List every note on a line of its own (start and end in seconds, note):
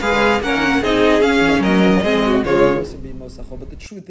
0.00 0.41 G#3
0.00 0.42 G#4
0.00 0.41 B4
0.00 0.41 F5
0.41 0.81 A#3
0.41 0.83 C#4
0.41 0.81 A#4
0.41 0.83 F#5
0.81 1.21 C4
0.81 1.21 D#4
0.81 1.61 G#4
0.81 1.22 D#5
1.21 1.59 C#4
1.21 2.02 C#4
1.21 1.62 F5
1.59 2.00 F#3
1.59 2.02 A#4
1.59 2.43 D#5
2.03 2.43 G#3
2.03 2.44 C4
2.03 2.24 G#4
2.26 2.45 F#4
2.43 2.84 C#3
2.43 2.86 G#3
2.43 2.85 F4
2.43 2.84 C#5